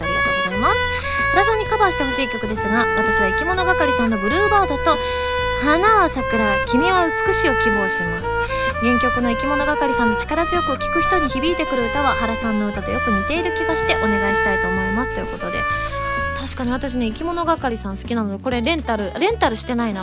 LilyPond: \new Staff \with { instrumentName = "oboe" } { \time 4/4 \tempo 4 = 117 cis''4 b'4 cis''4 b'4~ | b'4 a'2 b'4 | cis''4 b'2. | c''4 ais'8 a'2~ a'8 |
ais'8 c''8 d''4 c''4 ais'4 | dis''4 d''4 c''2~ | c''4 d''4 a'2~ | a'2 d''4 cis''4 | }